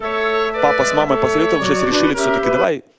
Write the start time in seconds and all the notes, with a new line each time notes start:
0.00 A3 A4 C#5 E5
0.53 B4 D5
0.80 G#3
1.06 A3 A4 C#5
1.58 F#3 F#4 D5
1.89 D4 B4
2.13 C#4 G4 A#4 E5
2.40 B3 B4